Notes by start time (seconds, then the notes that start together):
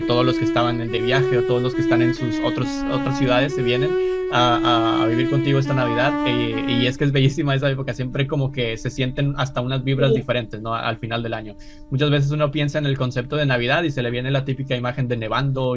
0.00 E4
0.87 F#4
1.73 E4
2.18 D#4
2.61 C#4
3.48 F#4
4.35 E4
5.64 D4
6.50 C#4
6.92 D4